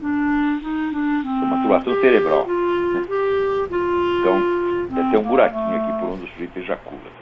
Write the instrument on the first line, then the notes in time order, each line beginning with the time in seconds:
clarinet
0.00 D4
0.61 D#4
0.92 D4
1.22 C4
1.85 G4
2.45 F4
3.07 G4
3.69 F4
4.88 C4
5.21 A#3
5.50 A3